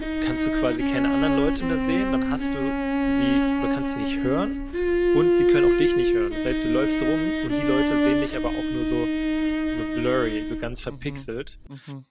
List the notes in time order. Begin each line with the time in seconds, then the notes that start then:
0.00 D#4
0.79 C#4
1.60 C4
2.39 C#4
4.73 F4
6.31 D#4
7.49 D4
8.30 D#4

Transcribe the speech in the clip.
kannst du quasi keine anderen Leute mehr sehen, dann hast du sie oder kannst sie nicht hören und sie können auch dich nicht hören. Das heißt, du läufst rum und die Leute sehen dich aber auch nur so, so blurry, so ganz mhm. verpixelt, mhm.